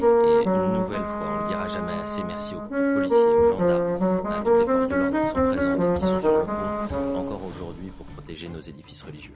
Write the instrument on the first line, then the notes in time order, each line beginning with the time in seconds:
bassoon
0.00 A#3
0.44 F#3
0.92 G#3
2.69 C#4
3.09 A#3
3.58 F3
3.99 F#3
4.23 G#3
4.44 A#3
4.66 C4
4.89 C#4
5.12 D#4
5.34 C4
5.55 C#4
5.77 F3
6.00 F#3
6.21 D#3
6.46 G#3
6.89 C#3